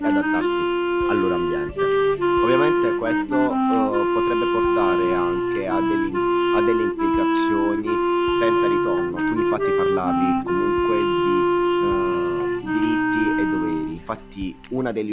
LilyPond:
\new Staff \with { instrumentName = "clarinet" } { \time 4/4 \tempo 4 = 138 d'8 dis'8 f'2. | g'4 f'2 dis'8 d'8 | c'4 f'2.~ | f'4 e'4 f'2 |
e'2 f'2~ | f'4 dis'8 f'8 g'4 c'4 | f'1~ | f'4 dis'2. | }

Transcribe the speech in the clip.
e adattarsi al loro ambiente. Ovviamente questo eh, potrebbe portare anche a, degli- a delle implicazioni senza ritorno. Tu infatti parlavi comunque di eh, diritti e doveri. Infatti una delle